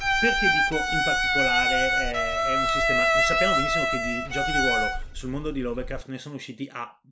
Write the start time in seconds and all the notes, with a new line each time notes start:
0.00 G5
0.71 F#5
2.13 E5
4.30 F#5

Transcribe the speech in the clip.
perché dico in particolare eh, è un sistema. Sappiamo benissimo che di giochi di ruolo sul mondo di Lovecraft ne sono usciti a